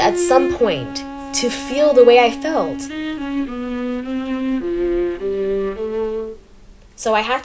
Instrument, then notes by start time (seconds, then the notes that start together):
viola
0.00 F4
0.58 C#4
2.89 D#4
3.17 C#4
3.47 B3
4.03 C4
4.60 F3
5.20 G3
5.75 A3